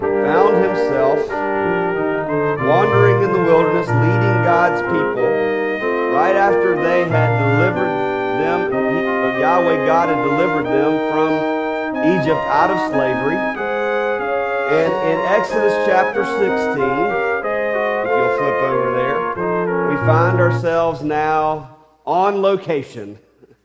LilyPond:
<<
  \new Staff \with { instrumentName = "trumpet" } { \time 4/4 \tempo 4 = 93 g'2 ais'4. c''8 | d''4 c''4 ais'2 | dis''2 d''8 dis''8 f''4 | g''4. dis''2 f''8~ |
f''8 g''2 gis''8 ais''4 | gis''4 fis''4 f''4 ais''4 | gis''4 fis''4 f''4 dis''4 | f''8 dis''8 cis''4 c''8 ais'4. | }
  \new Staff \with { instrumentName = "horn" } { \time 4/4 d'2 g'4. a'8 | ais'4 a'4 f'2 | dis'4 f'2 ais'8 gis'8 | g'2~ g'8 c''4 ais'8~ |
ais'2~ ais'8 dis''4.~ | dis''4 c''4 cis''2 | c''4 ais'4 gis'8 ais'8 c''4~ | c''4. ais'8 a'4 f'4 | }
  \new Staff \with { instrumentName = "trombone" } { \time 4/4 ais2 d'4 dis'4 | f'4. dis'8 d'4. c'8 | ais4 c'4 ais8 c'8 d'4~ | d'4. dis'8 f'8 g'8 gis'8 f'8~ |
f'8 dis'2~ dis'8 f'8 fis'8 | dis'4 gis'2 fis'8 f'8 | dis'4 cis'8 dis'8 f'8 g'8 gis'8 fis'8 | f'2 dis'8 cis'4. | }
  \new Staff \with { instrumentName = "tuba" } { \time 4/4 g8 a8 ais8 a8 g8 f8 dis8 d8 | c8 ais,8 f4 ais,4 ais8 gis8 | g4 a4 ais4 ais,4 | b4. c'2 d'8~ |
d'8 dis'2 c'8 cis'8 dis'8 | c'4 gis4 cis'4 fis4 | gis4 ais8 c'8 cis'4 gis4 | a4 ais4 f4 ais,4 | }
>>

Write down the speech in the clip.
found himself uh, wandering in the wilderness, leading God's people, right after they had delivered them, he, Yahweh God had delivered them from Egypt out of slavery. And in Exodus chapter 16, if you'll flip over there, we find ourselves now on location